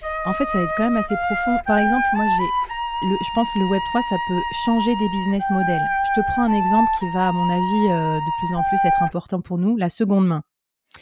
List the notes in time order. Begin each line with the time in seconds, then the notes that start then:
0.01 D#5
1.08 F5
1.65 G5
2.14 A5
2.38 B5
2.68 A#5
5.38 G5
6.46 A5
7.00 A#5
8.55 G5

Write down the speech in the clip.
En fait, ça va être quand même assez profond. Par exemple, moi j'ai je pense que le Web 3, ça peut changer des business models. Je te prends un exemple qui va, à mon avis, de plus en plus être important pour nous, la seconde main.